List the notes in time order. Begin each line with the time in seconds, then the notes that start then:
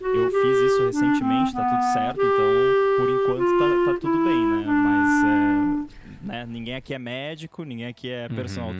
0.00 F#4
0.31 G4
0.92 D4
1.19 C4
1.51 B3
2.16 G4
3.36 F4
4.02 E4
4.63 D4